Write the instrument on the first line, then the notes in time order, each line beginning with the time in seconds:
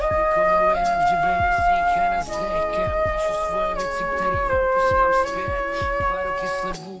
flute
0.00 D#5
0.74 F5
2.27 D#5
3.75 C#5
4.49 C5
5.23 C#5